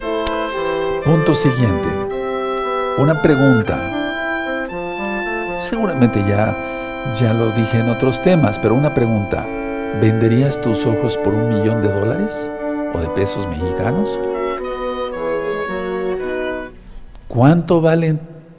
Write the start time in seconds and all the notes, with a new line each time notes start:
0.00 A3 E4 A4 C5
0.24 B4
0.51 E3 G4 C5
1.01 F3 D5
1.07 A4
1.56 G3 G4 B4
2.08 C4 C5 E5
2.62 B3
3.11 A3 A4 F5
3.64 C4 E4 G5
3.90 D4
4.14 E4
4.44 C4
4.68 F3 F4 A5
4.96 G3
5.24 A3
5.46 F3
5.72 C4 E4 G5
9.38 C#4 A4
10.42 D4 F#5
11.48 D3
12.55 D4
13.02 B3 B4
13.57 A#3 C#4 F#4
14.33 E5
14.56 B3
14.63 D#5
15.11 E3 G#4 C#5
15.42 A#3
15.51 G#3
15.66 F#3 A#3 F#4
16.18 B2 D#4 B4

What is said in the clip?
Punto siguiente. Una pregunta. Seguramente ya, ya lo dije en otros temas, pero una pregunta. ¿Venderías tus ojos por un millón de dólares o de pesos mexicanos? ¿Cuánto valen